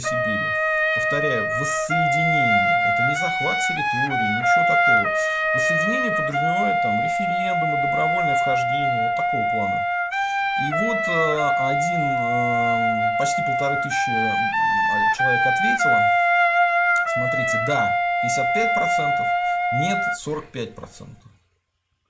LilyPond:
\new Staff \with { instrumentName = "trumpet" } { \time 4/4 \tempo 4 = 95 dis''2. f''4~ | f''4 fis''4 gis''8 fis''8 f''4 | dis''2 f''2~ | f''1 |
g''4 e''4 f''2~ | f''2 g''4 a''4 | g''4 f''2 e''4 | f''1 | }